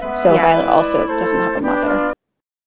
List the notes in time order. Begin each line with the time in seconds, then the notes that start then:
0.00 G#3 B3 B4 E5
0.51 E4 D5
1.07 A3 A4 C5
1.61 B3 D4 G4 D5
1.85 F4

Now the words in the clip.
So Yeah. Violet also doesn't have a mother.